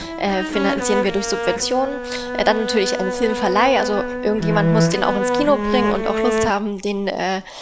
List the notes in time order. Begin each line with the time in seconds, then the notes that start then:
0.00 E4
0.28 D#4
0.53 C#4
0.78 B3
1.06 A#3
1.59 B3
4.40 E3
4.92 B3
5.46 G#3
5.96 A3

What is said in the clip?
äh, finanzieren wir durch Subventionen. Äh, dann natürlich eine Filmverleih. Also irgendjemand muss den auch ins Kino bringen und auch Lust haben, den äh,